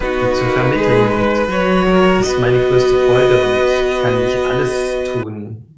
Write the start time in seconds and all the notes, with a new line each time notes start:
0.00 B3 D#4 F#4 B4
0.38 A#3
0.73 G#3 G#4
1.10 B4
1.47 F#3 F#4 C#5
1.88 A#4
2.22 B3 B4 D#5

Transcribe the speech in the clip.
die zu vermitteln. Und das ist meine größte Freude. Und ich kann nicht alles tun.